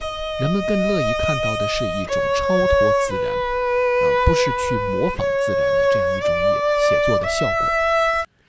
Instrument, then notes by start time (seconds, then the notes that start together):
violin
0.00 D#5
2.08 C#5
3.09 B4
5.17 C#5
6.21 D5
7.23 E5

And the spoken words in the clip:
人们更乐意看到的是一种超脱自然啊，不是去模仿自然的这样一种也写作的效果。